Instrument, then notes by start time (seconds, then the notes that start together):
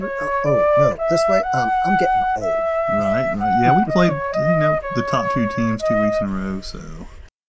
flute
0.00 C#5
0.45 D5
0.98 E5
1.42 F#5
2.40 E5
3.37 F#5
3.87 D#5
4.08 C#5
4.32 D#5
4.81 C#5
5.79 D#5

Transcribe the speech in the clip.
was Uh, oh no, this way. Um, I'm getting old. Right, right. Yeah, we played, you know, the top two teams two weeks in a row, so.